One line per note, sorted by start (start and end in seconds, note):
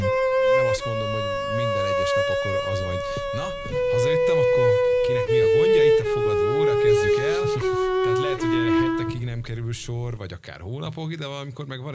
0.00 0.78 C5
0.79 3.71 C#5
3.71 5.26 B4
5.26 6.03 A4
6.03 7.59 G#4
7.60 8.38 F#4
8.39 9.17 E4